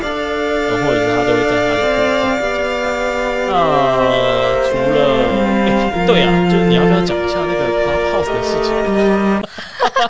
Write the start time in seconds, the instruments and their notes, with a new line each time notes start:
0.00 cello D4, viola A4, violin D5 F5
1.80 cello C4
2.38 cello B3, viola G4
3.54 cello C4, violin C5 E5
4.14 cello A#3
4.69 cello A3, viola C4, violin F5
5.30 cello G3
5.91 cello F3, viola F4, violin A#4
6.48 violin A4
7.08 cello A#3, violin A#4 D5
8.25 cello A3, viola G4, violin D#5
8.86 cello G3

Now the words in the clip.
这样，呃，或者是他都会在他的部分讲到。那除了，哎、欸，对啊，就是你要不要讲一下那个 Clubhouse 的事情啊？